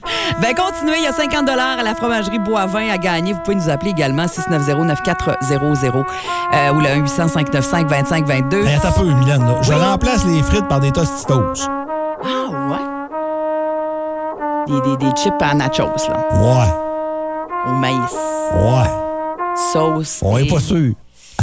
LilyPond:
\new Staff \with { instrumentName = "trombone" } { \time 4/4 \tempo 4 = 96 e'1~ | e'2. fis'4~ | fis'2 f'4 cis'4~ | cis'2 dis'8 cis'8 dis'8 c'8 |
cis'2 c'8 cis'8 dis'8 c'8 | cis'4 dis'2 d'8 c'8 | d'4 dis'2. | f'4 dis'2 f'4 | }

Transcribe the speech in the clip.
ben, continuez. Il y a 50 à la fromagerie Boivin à gagner. Vous pouvez nous appeler également 690-9400 euh, ou le 1-800-595-2522. Hey, attends un peu, Mylène. là. Je remplace les frites par des tostitos. Ah, ouais? Des, des, des chips à nachos, là, Ouais, au maïs. ouais. Sauce. On et- n'est pas sûr.